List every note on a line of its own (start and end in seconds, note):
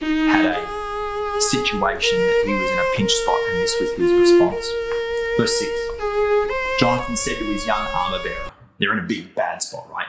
0.01 0.51 D#4
0.52 2.02 G#4
2.02 2.48 A#4
2.48 2.97 C5
2.99 3.99 A#4
3.99 4.49 F4
4.51 5.99 A#4
5.99 6.49 G#4
6.49 6.99 C5
6.99 8.49 C#5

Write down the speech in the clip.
had a situation that he was in a pinch spot, and this was his response. Verse 6 Jonathan said to his young armor bearer, They're in a big bad spot, right?